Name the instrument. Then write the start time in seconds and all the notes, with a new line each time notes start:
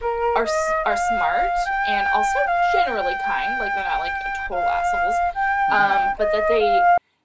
flute
0.01 A#4
0.43 D#5
0.83 F5
1.65 G5
2.47 F5
2.85 G5
4.50 F5
5.34 G5
6.18 D#5
6.59 F5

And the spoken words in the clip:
are are smart and also generally kind. Like they're not like total assholes, um, but that they